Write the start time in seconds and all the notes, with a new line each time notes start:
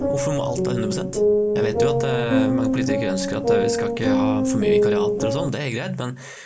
0.00 C#4
0.55 F#3
1.14 G#3
1.74 A#3
2.29 C4
2.86 C#4
3.44 A#3
4.03 C4
4.59 G#3
5.19 C#4